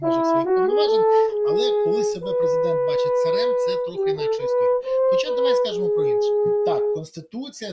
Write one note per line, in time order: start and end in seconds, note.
0.01 0.45 E4
0.45 0.67 F#4
0.67 0.86 G#4
0.86 1.29 A4
1.29 2.17 G#4
2.21 3.94 B4
3.94 4.16 G4
4.17 4.38 A4
4.38 4.82 B4
4.83 5.25 C5
5.25 5.68 B4
5.68 7.00 G#4